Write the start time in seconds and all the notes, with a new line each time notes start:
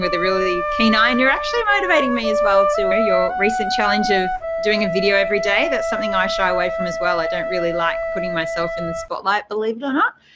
0.00 D5
1.66 C#5
2.22 D5
2.73 E5
3.29 F#5
4.40 E5